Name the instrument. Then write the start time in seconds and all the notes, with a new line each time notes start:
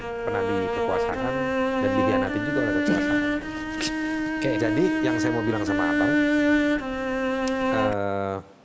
cello
0.00 A#3
1.14 C4
2.27 D4
3.42 D#4
5.66 D4
6.79 C4